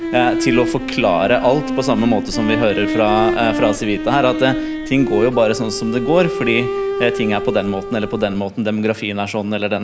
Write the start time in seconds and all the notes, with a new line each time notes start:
0.00 E4
0.77 C4
2.32 D4
2.67 D#4
3.05 F4
3.39 D4
3.79 D#4
4.96 F4
5.32 G4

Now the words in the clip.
til å forklare alt på samme måte som vi hører fra, fra Civita her. At ting går jo bare sånn som det går. fordi Eh, ting er på den måten eller på den måten, demografien er sånn eller den